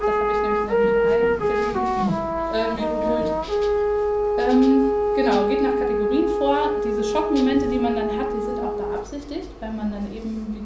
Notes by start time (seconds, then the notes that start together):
0.00 G#4
0.68 A#4
1.39 G#4
1.74 F#4
2.08 E4
2.78 D#4
3.48 G#4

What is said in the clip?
Das habe ich nämlich in der Bücherei gelesen, äh, mir geholt. Ähm, genau, geht nach Kategorien vor. Diese Schockmomente, die man dann hat, die sind auch beabsichtigt, weil man dann eben, wie